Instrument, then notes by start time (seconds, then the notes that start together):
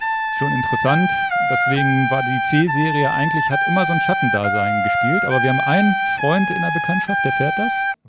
trumpet
0.00 A5
0.87 G5
1.30 F5
1.75 G5
2.67 A5
3.51 G5
4.42 F5
5.30 G5
6.18 G#5
7.07 G5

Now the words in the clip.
schon interessant. Deswegen war die C-Serie eigentlich, hat immer so ein Schattendasein gespielt. Aber wir haben einen Freund in der Bekanntschaft, der fährt das.